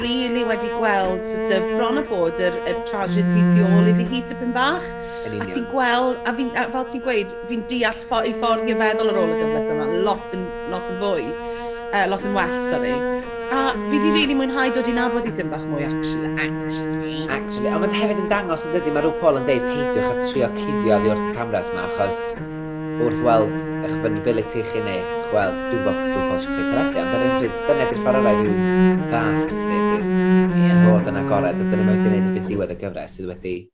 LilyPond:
\new Staff \with { instrumentName = "cello" } { \time 4/4 \tempo 4 = 59 ais4 a4 ais4 f4 | ais1 | a2 ais2 | b4 ais8 gis8 ais4 dis4~ |
dis4 gis4 ais4 b4 | gis4 ais4 dis2 | ais4 c'4 cis'8 c'8 ais8 gis8 | fis8 dis8 gis8 fis8 f8 cis8 fis4 | }